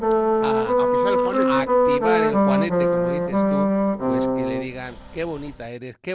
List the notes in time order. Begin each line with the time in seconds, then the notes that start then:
0.00 A3
0.65 B3
1.31 C4
1.66 B3
2.00 A3
2.32 G3
2.69 F3
3.31 G3
3.98 C3